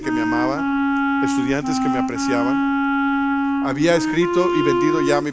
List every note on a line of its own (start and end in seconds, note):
0.00 0.52 D#4
0.52 1.57 C#4
1.60 2.11 C4
2.11 3.90 C#4
3.90 4.16 D#4
4.18 5.23 F4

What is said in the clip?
que me amaban, estudiantes que me apreciaban. Había escrito y vendido ya mi